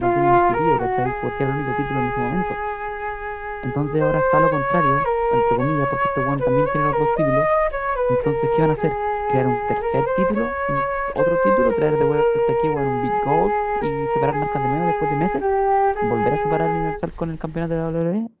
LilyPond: \new Staff \with { instrumentName = "flute" } { \time 4/4 \tempo 4 = 113 f'4 ais'8 fis'8 gis'2~ | gis'2.~ gis'8 c''8~ | c''8 cis''4 ais'4 cis''4. | b'8 cis''8 ais'8 dis''4 cis''8 b'8 ais'8~ |
ais'8 gis'2 ais'8 c''8 cis''8~ | cis''4 c''4 ais'2 | gis'2 ais'4 gis'4~ | gis'4 g'4 gis'2 | }